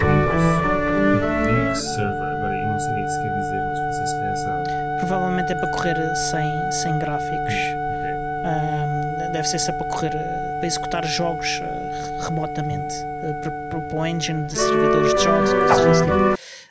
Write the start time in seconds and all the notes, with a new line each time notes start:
0.00 D3 F#4 A4 D5
0.30 E3 E4
0.60 F#3 D4
0.92 G3
1.20 A3 E5
1.53 C#4
1.78 D3 D4 F#5
14.54 A3 F#4 D5
15.16 G3 B3 G4
15.43 F#3
15.75 E3 E5
16.05 G3 F#4 D5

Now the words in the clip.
Windows Linux Server. Agora eu não sei o que é isso quer dizer, mas vocês se calhar sabem. Provavelmente é para correr sem, sem gráficos. Ok. Ahm, deve ser só para correr, para executar jogos eh, remotamente, eh, para, para para um engine de servidores de jogos e coisas desse tipo.